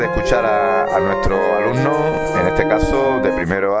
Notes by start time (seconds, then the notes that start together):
0.00 F3 F4 C5 G#5
0.22 G3
0.43 G#3 C#5
0.85 G3 G4 A#5
1.09 F4
1.30 G#3 D#4 C5 G#5
1.75 D#3 A#4 G5
2.61 D#4
2.80 D4
3.04 C4 C5
3.25 G#5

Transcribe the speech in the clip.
de escuchar a, a nuestro alumno, en este caso de primero